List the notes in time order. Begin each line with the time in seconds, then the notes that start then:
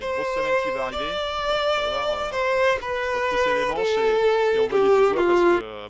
0.00 C5
0.92 D5
2.31 C5
2.81 B4
3.75 A4
4.70 G4
5.16 F4